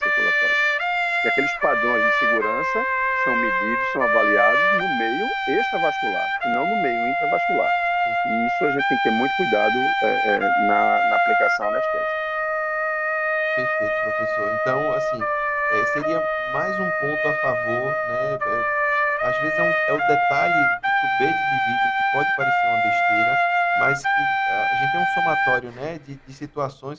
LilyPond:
\new Staff \with { instrumentName = "trumpet" } { \time 4/4 \tempo 4 = 75 d''4 f''4 d''4 c''4~ | c''4 d''4 g''2 | f''2. g''4~ | g''4 f''4. dis''4.~ |
dis''2. d''4 | dis''2. d''4 | dis''4 f''4 g''2 | f''2 g''2 | }